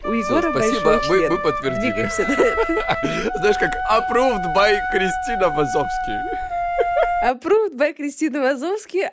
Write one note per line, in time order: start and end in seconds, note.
0.02 1.62 D5
1.62 3.24 E5
3.27 6.49 F#5
6.49 7.30 F5